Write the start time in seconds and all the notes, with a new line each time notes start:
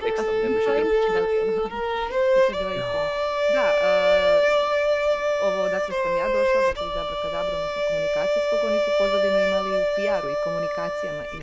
0.00 A4
1.69 A#4
2.10 C5
2.52 D5
5.90 C5
6.75 D5